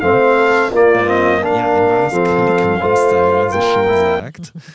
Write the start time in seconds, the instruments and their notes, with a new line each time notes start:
0.00 tuba A3, trombone C4, horn C5, trumpet F5
0.36 horn A4
0.70 tuba A#3, trombone A#3, horn F4, trumpet D5
1.06 trombone C4, trumpet D#5
1.41 trombone D4, horn A#4, trumpet F5
2.11 tuba F3, trombone C4, horn A4
2.79 tuba A3, trombone F4, horn C5
3.50 tuba A#3, horn A#4, trumpet G5
3.88 trombone E4